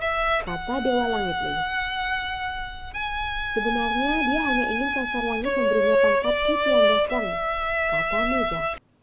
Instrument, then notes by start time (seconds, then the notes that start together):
violin
0.00 E5
0.46 F#5
2.93 G#5
5.44 C#5
6.23 D5
7.09 E5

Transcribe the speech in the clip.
Kata Dewa Langit Li. Sebenarnya dia hanya ingin Kaisar Langit memberinya pangkat Ki Tianda Sang, kata Neja.